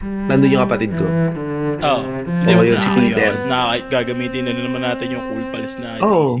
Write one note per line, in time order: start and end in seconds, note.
0.01 0.90 G3
0.91 1.35 E3
1.35 1.79 D3
1.81 2.25 C3
2.25 2.67 F3
2.67 3.12 G3
3.13 3.58 B3
3.59 6.14 C4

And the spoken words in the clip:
Nandun yung kapatid ko. Oh. Hindi Oo, wag yun na si kayo. Peter. Na, gagamitin na naman natin yung cool pals na. Oo.